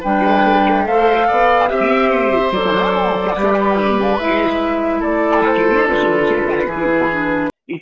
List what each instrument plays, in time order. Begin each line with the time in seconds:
0.00 bassoon G3, clarinet D4, oboe B4, flute G5
0.86 bassoon A3, clarinet A4, oboe C5, flute F5
1.27 bassoon B3, oboe D5
1.68 bassoon C4, clarinet G4, flute E5, oboe E5
2.09 oboe C5
2.51 bassoon F#3, clarinet A4, flute D5
3.35 bassoon G3, clarinet G4, oboe B4
4.18 bassoon G#3, clarinet E4, flute E5
4.99 bassoon A3, oboe A4, flute D5
5.45 flute C5
5.85 bassoon D3, clarinet F4, flute B4
6.66 bassoon E3, clarinet E4, oboe G#4
7.11 clarinet D4